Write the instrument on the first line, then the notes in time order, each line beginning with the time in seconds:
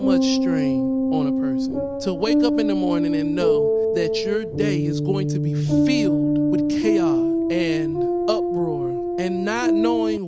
tuba
0.00 C4
1.72 C#4
2.25 D4
3.39 A3
4.53 D3
5.69 D4
6.81 E4
7.94 F4
9.61 E4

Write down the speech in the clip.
much strain on a person to wake up in the morning and know that your day is going to be filled with chaos and uproar and not knowing